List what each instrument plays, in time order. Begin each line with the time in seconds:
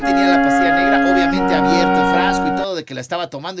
0.00 bassoon C#4, clarinet C#4, oboe G#4, flute F5
0.66 bassoon C#3
1.31 bassoon F#3, oboe A#4, flute F#5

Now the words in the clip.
tenía la pastilla negra, obviamente abierto el frasco y todo de que la estaba tomando.